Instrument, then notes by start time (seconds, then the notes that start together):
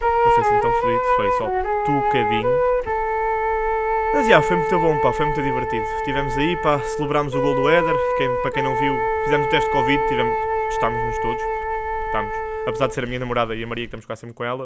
flute
0.01 A#4
0.41 G#4
0.60 A#4
0.80 B4
1.42 F#4
1.63 G#4
2.42 B4
2.85 A4
7.31 B4
8.52 A4